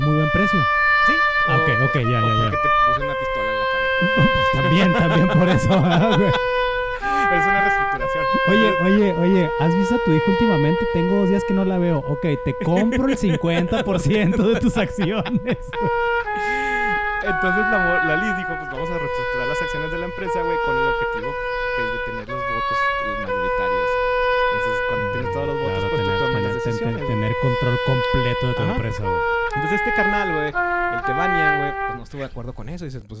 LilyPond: \new Staff \with { instrumentName = "oboe" } { \time 4/4 \tempo 4 = 60 d''2 dis''8 d''8 c''4~ | c''2 b'4 g'4 | c''4 ais'2. | b'2.~ b'8. ais'16~ |
ais'16 gis'4 fis'4. b'4~ b'16~ | b'16 ais'4 b'4 cis''4 b'8.~ | b'4~ b'16 ais'4.~ ais'16 b'4~ | b'4 ais'8 gis'4 f'8 g'4 | }